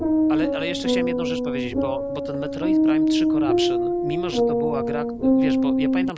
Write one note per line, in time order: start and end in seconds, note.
0.00 0.41 D#4
0.41 0.84 C#4
0.84 1.71 B3
1.74 2.60 C#4
2.60 3.47 D#4
3.47 4.32 F4
4.32 5.19 A#3
5.21 6.08 C4